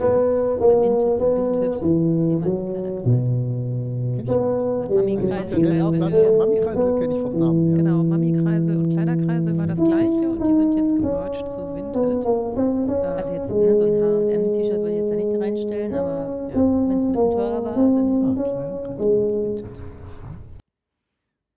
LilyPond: \new Staff \with { instrumentName = "tuba" } { \time 4/4 \tempo 4 = 98 b4 ais4 b4 e4 | fis4 b,2 b4 | g8 fis8 e4 a4 b4 | e1 |
e'4 dis'4 cis'4. b8 | ais8 c'8 cis'4 gis2~ | gis2 cis'4 c'4 | ais4 c'4 cis'4 gis4 | }